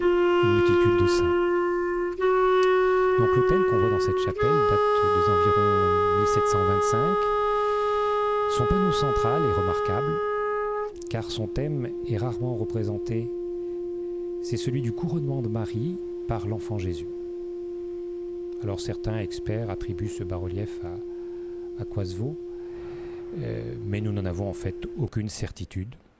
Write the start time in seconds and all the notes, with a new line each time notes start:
0.00 F4
2.18 F#4
4.36 G#4
10.90 F4